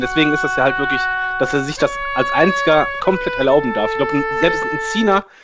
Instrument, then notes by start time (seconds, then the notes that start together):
oboe
0.00 F#4
1.77 C#5
3.03 B4
3.48 A4